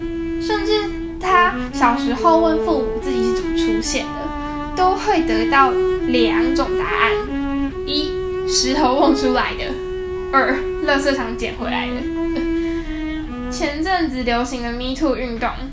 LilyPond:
\new Staff \with { instrumentName = "viola" } { \time 4/4 \tempo 4 = 140 e'2. a8 b8 | cis'4 a2 fis'4 | e'4 d'2. | e'4 fis'4 e'4. fis'8 |
gis'4 cis'4 fis'2~ | fis'4 gis'4 fis'2~ | fis'2. b4 | e'2 dis'4 b4 | }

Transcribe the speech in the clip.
甚至他小时候问父母自己是怎么出现的，都会得到两种答案：一石头蹦出来的，二垃圾场捡回来的。前阵子流行的 Me Too 运动，